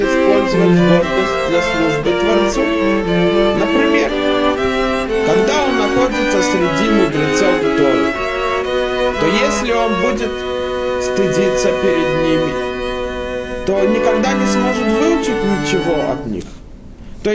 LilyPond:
<<
  \new Staff \with { instrumentName = "violin" } { \time 4/4 \tempo 4 = 118 c''4. d''8 e''4 f''4 | d''4 cis''4 d''4 cis''4 | d''4 e''4 fis''2 | g''8 fis''8 e''4 fis''4 e''4~ |
e''4 dis''4 e''4 cis''4 | dis''1~ | dis''2. b'4 | e''2 fis''2 | }
  \new Staff \with { instrumentName = "violin" } { \time 4/4 g'4 a'8 b'8 c''2 | ais'4 a'2. | g'2 a'8. g'16 fis'4 | b'4. a'8 gis'2 |
cis''4 b'2 cis''4 | b'1~ | b'2. fis'4 | b'4 a'2. | }
  \new Staff \with { instrumentName = "viola" } { \time 4/4 e'4 f'4 g'4 a'4 | f'4 e'4 f'4 e'4 | d'4 c'2 cis'4 | d'4 cis'8 e'8 dis'4 e'4 |
fis'2 gis'4 fis'4~ | fis'1~ | fis'2. d'4~ | d'4 cis'4 d'4 cis'4 | }
  \new Staff \with { instrumentName = "cello" } { \time 4/4 c'4 f4 c'8 ais8 a4 | ais8 g8 a8 g8 f8 g8 a4 | b4 c'4 a4 ais4 | b4 cis'4 c'4 cis'4 |
ais4 b4 gis4 ais4 | b1~ | b2.~ b8 a8 | g4 a4 d2 | }
>>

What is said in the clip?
использовать гордость для службы Творцу. Например, когда он находится среди мудрецов Торы, то если он будет стыдиться перед ними, то никогда не сможет выучить ничего от них. То